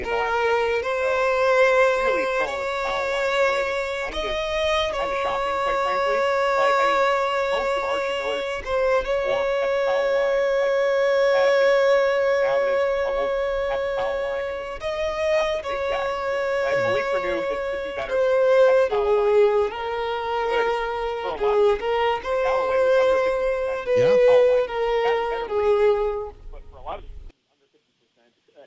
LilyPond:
\new Staff \with { instrumentName = "violin" } { \time 4/4 \tempo 4 = 73 ais'4 c''2 cis''4~ | cis''4 dis''4 cis''2~ | cis''2~ cis''8 c''8 cis''4~ | cis''1~ |
cis''2 dis''4 cis''4~ | cis''2 c''4 gis'4 | ais'2 gis'8 ais'8 c''4~ | c''4 b'4 ais'4 gis'4 | }